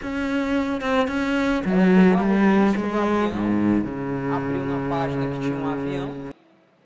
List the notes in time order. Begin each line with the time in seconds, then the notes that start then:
0.02 C#4
0.81 C4
1.07 C#4
1.65 F#3
2.18 G3
2.76 G#3
3.32 G#2
3.84 C#3